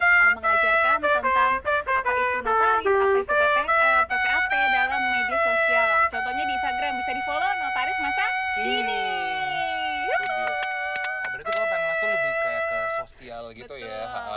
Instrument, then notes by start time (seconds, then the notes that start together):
trumpet
0.00 F5
0.42 E5
1.01 D5
1.23 C5
1.65 D5
1.86 C5
2.04 B4
2.45 A4
2.84 G4
3.28 D5
3.66 E5
4.09 F#5
4.49 G5
4.90 F#5
5.30 E5
6.12 F#5
11.44 E5